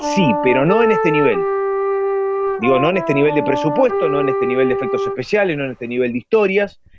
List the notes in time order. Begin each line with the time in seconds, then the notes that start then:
0.00 D4
0.67 A4
1.32 G4
2.61 F4
2.93 E4
3.25 D4
3.88 G4